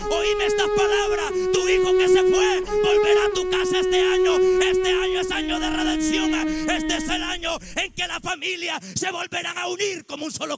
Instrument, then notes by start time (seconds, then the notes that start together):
viola
0.00 G#4
1.29 F#4
2.67 G#4
3.31 F#4
5.32 D#4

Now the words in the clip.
Oíme estas palabras. Tu hijo que se fue volverá a tu casa este año. Este año es año de redención. Este es el año en que la familia se volverán a unir como un solo